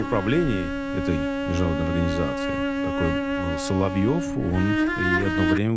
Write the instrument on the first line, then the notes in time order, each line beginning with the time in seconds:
cello
0.00 C#4
4.54 D#4
4.87 F4
5.22 D#4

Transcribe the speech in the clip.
управление этой международной организации. Такой был Соловьев, он и одно время